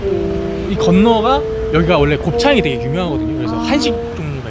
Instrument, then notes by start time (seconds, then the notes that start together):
tuba
0.00 G3
0.74 A3
2.30 A#3
3.05 D#4
3.80 A#3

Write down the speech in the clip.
또이 건너가 여기가 원래 곱창이 되게 유명하거든요. 그래서 아. 한식 종류가